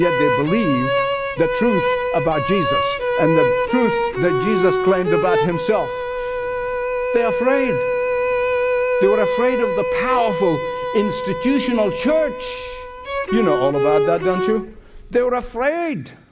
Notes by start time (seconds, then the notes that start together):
0.00 B4
0.45 C#5
1.36 B4
2.31 C#5
2.99 B4
3.67 A#4
4.14 F#4
5.04 G#4
5.26 A4
5.50 B4
13.05 C#5
13.27 F#4
13.73 G#4
14.20 F#4